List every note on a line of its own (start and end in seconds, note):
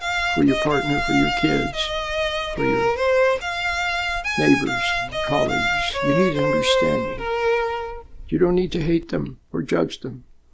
0.00 0.42 F5
0.48 0.69 D#5
0.70 1.72 F5
1.72 2.56 D#5
2.57 2.96 A#4
2.96 3.38 C5
3.41 4.24 F5
4.24 4.66 G#5
4.66 5.08 F5
5.12 5.48 D#5
5.48 5.90 F5
5.93 6.34 C#5
6.34 7.17 C5
7.17 8.01 A#4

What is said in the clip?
for your partner, for your kids, for your neighbors and colleagues. You need understanding. You don't need to hate them or judge them